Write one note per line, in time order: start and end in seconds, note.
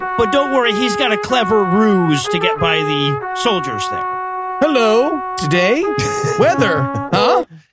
0.00 0.63 F#4
0.63 1.27 G#4
1.29 2.24 F#4
2.24 2.40 G#4
2.40 2.56 A4
2.58 3.21 G#4
3.21 5.79 F#4
5.82 6.47 G#4
6.47 7.12 C#4
7.14 7.43 B3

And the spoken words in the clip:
But don't worry, he's got a clever ruse to get by the soldiers there. Hello, today, weather, huh?